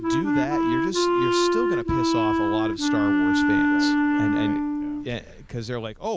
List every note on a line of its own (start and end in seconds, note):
0.00 0.22 E4
0.22 0.45 D4
0.46 0.92 E4
0.92 1.83 F4
1.84 2.76 E4
2.77 5.06 D4